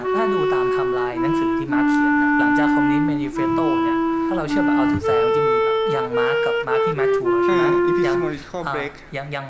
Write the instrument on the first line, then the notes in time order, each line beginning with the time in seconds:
clarinet
0.00 F#4
1.11 E4
1.66 D4
3.32 E4
4.45 D4
5.00 A4
6.09 A#4
6.67 A4
6.95 G4
7.22 F4